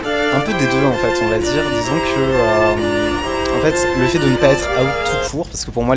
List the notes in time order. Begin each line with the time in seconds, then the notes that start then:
0.00 D4 A4 D5 F5
0.45 E4 G4 C5 G5
0.93 F4 A5
1.40 D4 D5 A#5
1.83 E4 G4 C5
2.31 F4 A5
2.76 D4 D5 A#5
3.22 E4 G4 C5
3.69 F4 A5
3.95 E4
4.14 D4 D5 A#5
4.39 C4 A5
4.58 A#3 F5
4.67 G4
4.82 G#4
5.07 C5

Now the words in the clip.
un peu des deux en fait, on va dire. Disons que euh, en fait, le fait de ne pas être out tout court, parce que pour moi